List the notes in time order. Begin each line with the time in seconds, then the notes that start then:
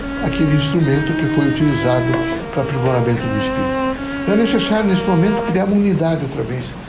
0.00 C#4
0.80 D#4
1.59 E4
2.38 A#3
3.19 C4
3.96 C#4
4.75 A#3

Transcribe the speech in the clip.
aquele instrumento que foi utilizado para aprimoramento do espírito. É necessário, nesse momento, criar uma unidade outra vez